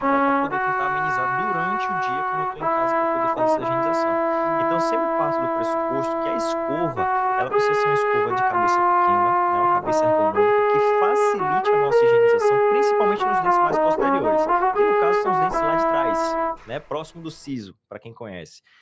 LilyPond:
\new Staff \with { instrumentName = "trombone" } { \time 4/4 \tempo 4 = 116 cis'4 fis'2.~ | fis'4 e'4. dis'8 e'4~ | e'1~ | e'4. fis'4 gis'4. |
fis'8 f'2~ f'8 dis'4 | gis'2 fis'8 gis'8 ais'4 | gis'4. fis'8 f'8 dis'8 cis'8 dis'8 | f'16 fis'16 gis'4 fis'8 e'2 | }